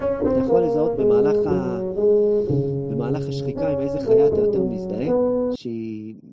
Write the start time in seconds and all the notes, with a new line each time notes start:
0.00 C#4
0.24 C4
0.48 A#3
0.97 G#3
1.48 F#3
1.96 G#3
2.49 C#3
3.55 C#4
4.06 A3
4.31 G#3
4.54 F#3
5.06 B3